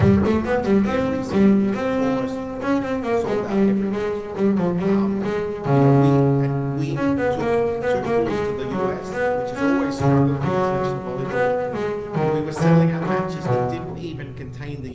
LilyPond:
\new Staff \with { instrumentName = "double bass" } { \time 4/4 \tempo 4 = 138 g8 a8 b8 g8 c'4 g4 | c'2 cis'8 c'8 ais8 gis8 | g4 gis4 g8 f8 g4 | gis4 cis2. |
cis'8 b8 ais4 b8 ais8 gis4 | fis4 b4 cis'4 cis4 | fis2 b4 gis4 | dis4 e4 fis4 b,4 | }